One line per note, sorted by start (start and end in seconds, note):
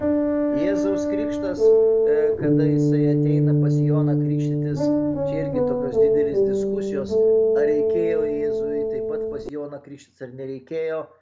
0.00 1.57 D4
1.57 2.36 A3
2.40 4.75 D3
4.75 5.14 D4
5.14 5.53 C#4
5.53 5.92 B3
5.92 6.32 A3
6.32 7.08 G3
7.08 9.45 A3